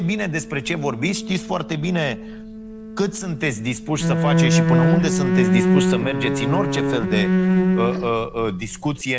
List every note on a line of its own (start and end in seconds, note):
0.00 4.00 A3
4.00 5.00 E3
5.01 6.00 F#3
6.00 7.00 C#3
7.01 8.01 F#3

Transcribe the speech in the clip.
bine despre ce vorbiți, știți foarte bine cât sunteți dispuși să faceți și până unde sunteți dispuși să mergeți în orice fel de uh, uh, uh, discuție,